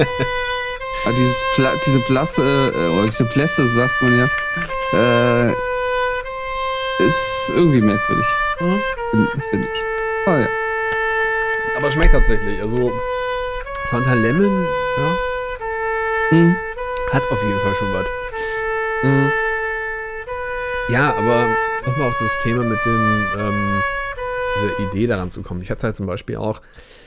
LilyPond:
\new Staff \with { instrumentName = "oboe" } { \time 4/4 \tempo 4 = 77 b'4 c''2 b'8 c''8 | d''2 c''4 b'4 | c''2 d''4 c''8 ais'8 | a'1~ |
a'8 b'4 cis''4 b'4. | a'4. b'2 a'8~ | a'2 b'4 a'4 | cis''4 d''4 cis''4 b'4 | }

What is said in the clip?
aber dieses Pla diese Blasse, äh, oder diese Blässe, sagt man ja, äh, ist irgendwie merkwürdig. Mhm. Finde find ich. Oh ja. Aber schmeckt tatsächlich. Also, Fanta Lemon, ja, Mhm. Hat auf jeden Fall schon was. Mhm. Ja, aber nochmal auf das Thema mit dem, ähm, dieser Idee daran zu kommen. Ich hatte halt zum Beispiel auch